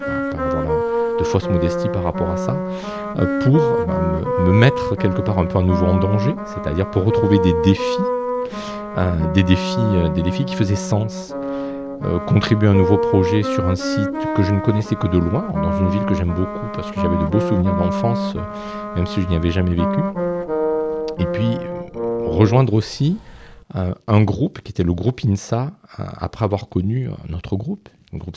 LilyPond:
\new Staff \with { instrumentName = "bassoon" } { \time 4/4 \tempo 4 = 85 cis'8 c'8 ais4 f4 fis4 | gis8 cis'8 ais8 fis8 b4 fis4 | g4 gis4 ais4 b4 | gis4 fis2. |
cis4 gis4 ais4 c'8 cis'8 | dis'4 gis4 g4 gis4 | g8 f8 g4 gis2 | g8 f8 dis4 f4 ais,4 | }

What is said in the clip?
pas, avoir la, de fausse modestie par rapport à ça, euh, pour bah, me, mettre quelque part un peu à nouveau en danger, c'est-à-dire pour retrouver des défis, euh, des, défis euh, des défis qui faisaient sens. contribuer à un nouveau projet sur un site que je ne connaissais que de loin, dans une ville que j'aime beaucoup parce que j'avais de beaux souvenirs d'enfance, même si je n'y avais jamais vécu. Et puis rejoindre aussi un groupe qui était le groupe INSA, euh, après avoir connu notre groupe, un groupe